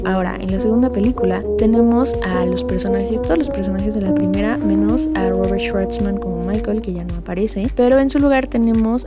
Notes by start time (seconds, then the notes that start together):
0.00 F#3
0.56 B3
1.16 A#3
1.42 G#3
1.72 A#3
2.31 B3
2.85 A#3
3.13 B3
3.44 C#4
4.05 D4
4.60 D#4
5.17 A#3